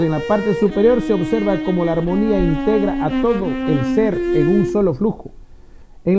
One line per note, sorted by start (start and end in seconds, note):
0.00 0.68 A#4
0.69 2.05 D#4
2.08 3.08 C#4
3.08 3.25 C4
3.26 3.43 A#3
3.43 4.11 C4
4.11 4.79 F4